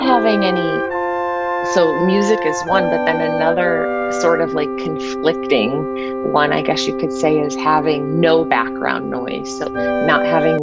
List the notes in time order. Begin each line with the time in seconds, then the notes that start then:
0.00 E4 G4 C5 G5
0.87 F4 A5
2.66 B3 D4 D5 G5
3.58 G4 F5
4.43 C4 C5 E5
9.74 B3 D5 G5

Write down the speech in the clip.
having any. So, music is one, but then another sort of like conflicting. One, I guess you could say, is having no background noise. So, not having